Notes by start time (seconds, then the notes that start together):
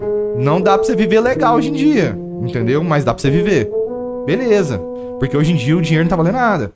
0.00 G#3
0.61 A3
1.32 D#3
1.93 F3
2.58 F#3
3.24 G#3
3.70 A3
3.86 B3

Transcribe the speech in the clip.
Não dá pra você viver legal hoje em dia, entendeu? Mas dá pra você viver. Beleza. Porque hoje em dia o dinheiro não tá valendo nada.